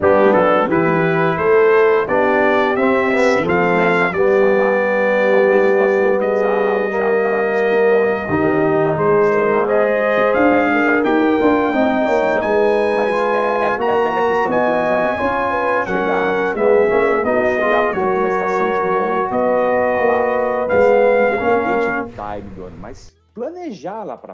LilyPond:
<<
  \new Staff \with { instrumentName = "trumpet" } { \time 4/4 \tempo 4 = 87 g'8 a'8 b'4 c''4 d''4 | e''4 f''4 d''2~ | d''4 dis''2.~ | dis''4 c''4 dis''4 f''4 |
g''2 gis''2 | ais''4 gis''2 fis''4 | e''4 dis''4 cis''2 | dis''2 f''2 | }
  \new Staff \with { instrumentName = "horn" } { \time 4/4 d'4 g'4 a'4 g'4~ | g'4 a'4 g'2~ | g'4 gis'4 ais'2 | g'4 gis'8 ais'8 c''4. ais'8~ |
ais'4 dis''8 cis''8 b'2 | ais'4 dis''4 cis''8 b'8 ais'4 | gis'4 fis'8 gis'8 ais'2 | b'2. ais'4 | }
  \new Staff \with { instrumentName = "trombone" } { \time 4/4 b4 e'2 d'4 | c'8 b8 c'4 b2~ | b2 ais2 | dis'2 gis'2 |
g'8 f'8 dis'2 f'4 | fis'2 f'4 cis'4 | b8 cis'8 dis'8 f'8 fis'2~ | fis'2 b4 cis'4 | }
  \new Staff \with { instrumentName = "tuba" } { \time 4/4 g8 fis8 e4 a4 b4 | c'4 f4 g2~ | g1 | dis4 gis2 d'4 |
dis'8 d'8 c'8 ais8 gis2 | ais4 b4 cis'4 fis4 | gis8 ais8 b4 fis2 | b4 ais4 gis4 ais4 | }
>>